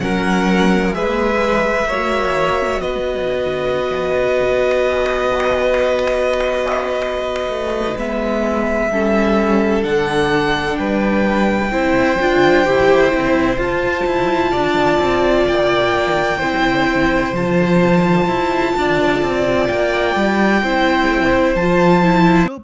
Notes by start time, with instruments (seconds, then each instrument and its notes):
0.00 cello F#3, viola C#4, violin A#4 F#5
0.93 cello G#3, viola G#4, violin B4 E5
1.85 cello A#3, viola F#4, violin C#5
2.79 cello B3, violin B4 D#5
7.48 cello A3
7.96 cello G#3, viola B3, violin E5
8.90 cello G3, viola C#4, violin A4
9.82 cello D3, viola D4, violin F#5
10.76 cello G3, violin B4 G5
11.71 cello C4, viola E4, violin C5
12.20 cello D4, viola F4
12.64 cello E4, viola G4
13.10 cello C4, viola E4
13.57 viola F4, cello F4, violin A5
14.06 cello E4
14.51 cello D4, violin D5
14.98 cello C4
15.47 cello A#3, violin G5
16.38 cello C4, viola E4, violin C5
17.32 cello F3, viola F4, violin A5
18.27 cello E4
18.77 cello D4, violin D5
19.22 cello C4
19.67 cello A#3, violin G5
20.15 cello G3
20.62 cello C4, viola E4, violin C5
21.55 cello F3, viola F4, violin A5
22.03 viola E4